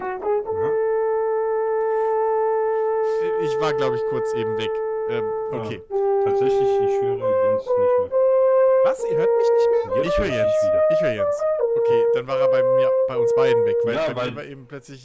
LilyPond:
\new Staff \with { instrumentName = "horn" } { \time 4/4 \tempo 4 = 137 fis'8 gis'8 a'2.~ | a'1~ | a'1~ | a'4. g'2~ g'8~ |
g'8 c''4 b'4 c''4.~ | c''8 ais'2 c''8 d''8 dis''8~ | dis''4. d''8 dis''8 ais'4. | c''2 ais'2 | }